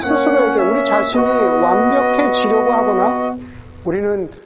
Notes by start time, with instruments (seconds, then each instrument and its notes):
0.00 tuba A#3, trombone C#4, horn C#5, trumpet F#5
0.58 trumpet E5
1.13 tuba B3, trombone F#4, horn B4, trumpet D#5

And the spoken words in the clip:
스스로에게 우리 자신이 완벽해지려고 하거나 우리는